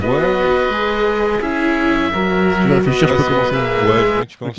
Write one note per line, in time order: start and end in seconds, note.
0.00 0.68 B3
0.00 0.72 F#4
0.00 1.39 B4
0.00 1.41 D#5
0.68 1.39 G#3
0.68 1.42 G#4
1.39 2.12 C#4
1.39 2.12 E4
1.39 2.10 G#4
1.39 2.82 E5
2.13 2.84 F#3
2.13 3.53 F#4
2.13 2.83 A#4
2.85 3.53 B3
2.85 4.23 B4
2.85 3.53 D#5
3.53 3.88 A#3
3.53 4.23 G#4
3.53 4.23 E5
3.88 4.23 G#3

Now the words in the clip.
Ouais. Euh, Si tu veux réfléchir, ouais, je peux commencer. hein. Ouais, je veux bien que tu commences.